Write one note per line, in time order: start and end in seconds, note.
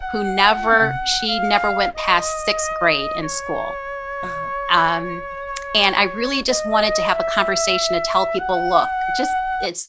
0.00 1.27 F#5
1.27 1.91 F5
1.94 3.21 D#5
3.21 6.43 C#5
6.47 7.09 D#5
7.09 8.38 E5
8.38 9.66 F#5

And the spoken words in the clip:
who never mm-hmm. she never went past sixth grade in school. Uh-huh. Um, and i really just wanted to have a conversation to tell people look just it's